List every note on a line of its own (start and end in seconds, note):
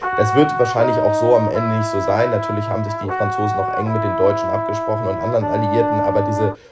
0.02 0.78 F#4
0.78 1.54 D#4
1.54 3.08 E4
3.09 3.86 F#4
3.86 5.40 E4
5.40 6.55 D4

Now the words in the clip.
Das wird wahrscheinlich auch so am Ende nicht so sein. Natürlich haben sich die Franzosen noch eng mit den Deutschen abgesprochen und anderen Alliierten, aber diese